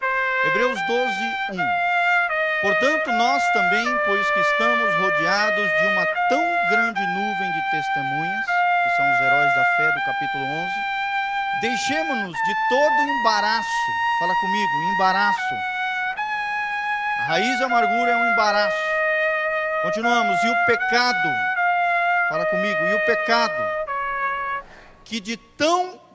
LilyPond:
\new Staff \with { instrumentName = "trumpet" } { \time 4/4 \tempo 4 = 78 c''4 g''4 f''4 dis''4 | f''4 d''2 dis''4 | f''4 g''2 f''4~ | f''4 g''2. |
a''4 ais''2. | fis''4 gis''4. fis''8 f''4 | dis''2 f''4 fis''4 | f''4 dis''2 cis''4 | }